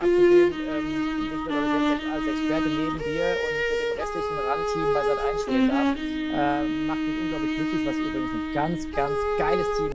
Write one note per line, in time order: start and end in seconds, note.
0.01 0.51 F4
0.51 1.49 D#4
1.49 1.98 D4
1.98 2.98 D#4
2.99 3.98 A#4
3.99 5.47 G#4
5.47 5.70 C4
5.70 5.94 C#4
5.95 8.92 D#4
8.93 9.92 G#4